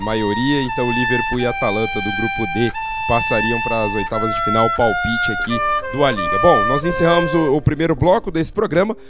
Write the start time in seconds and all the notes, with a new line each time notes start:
0.00 A#5
0.68 A5
1.38 G5
2.73 A5
4.13 E5
4.79 F5
5.49 D5
5.82 C5
6.16 D5
6.82 C5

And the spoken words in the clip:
maioria, então Liverpool e Atalanta do grupo D passariam para as oitavas de final, palpite aqui do A Liga. Bom, nós encerramos o, o, primeiro bloco desse programa,